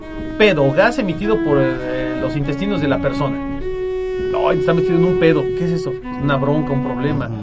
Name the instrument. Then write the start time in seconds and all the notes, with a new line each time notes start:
viola
0.00 D#4
1.23 E4
1.78 D#4
2.42 C#4
3.61 F#4
6.01 B3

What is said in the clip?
pedo, gas emitido por eh, los intestinos de la persona. No, está metido en un pedo. ¿Qué es eso? Es una bronca, un problema.